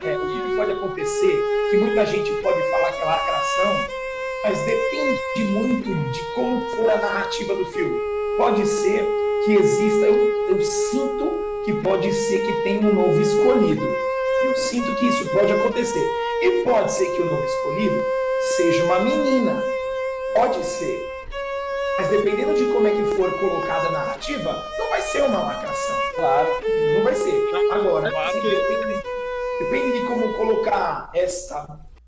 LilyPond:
\new Staff \with { instrumentName = "violin" } { \time 4/4 \tempo 4 = 62 fis'4 gis'4. c''8 cis''4 | c''2 ais'2 | gis'1~ | gis'16 ais'4 gis'4 c''4 cis''8 c''16~ |
c''16 ais'4 c''2~ c''8.~ | c''2 cis''4 gis'4 | cis''4 dis''4. cis''8 b'8 a'8 | gis'4 cis''4 b'2 | }